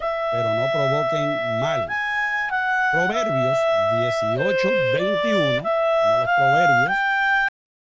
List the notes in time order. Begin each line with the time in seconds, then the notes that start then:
0.00 E5
1.88 G#5
2.50 F#5
3.12 E5
4.37 C5
4.98 D5
5.63 E5
6.26 F5
6.87 G5